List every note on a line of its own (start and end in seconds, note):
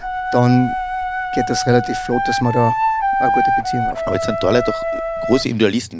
0.00 2.11 F#5
2.11 2.41 G5
2.42 3.01 A5
3.01 3.61 G5
3.62 3.92 F#5
3.93 5.45 E5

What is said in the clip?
dann geht das relativ flott, dass man da eine gute Beziehung aufbaut. Aber jetzt sind Torleute doch große Individualisten.